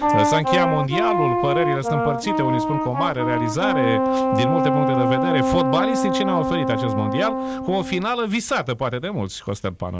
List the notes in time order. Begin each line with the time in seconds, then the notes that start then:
0.00 D4
0.42 C4
0.88 F4
1.81 A#3
2.23 D#4
2.89 C#4
3.14 D#4
3.55 C4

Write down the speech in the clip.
S-a încheiat mondialul, părerile sunt împărțite, unii spun cu o mare realizare din multe puncte de vedere. Fotbalistic ce ne-a oferit acest mondial cu o finală visată, poate de mulți, Costel Pană,